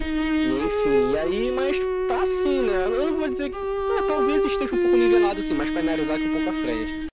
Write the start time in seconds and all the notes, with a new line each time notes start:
0.00 D#4
0.59 G#4
1.19 F#4
3.52 G4
4.71 F4
5.31 D#4